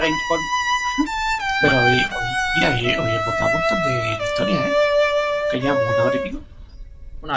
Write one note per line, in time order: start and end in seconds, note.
0.00 1.05 B5
1.06 1.39 A5
1.39 2.09 G5
2.11 2.80 F#5
2.83 4.19 E5
4.19 5.58 D5
5.61 6.30 C#5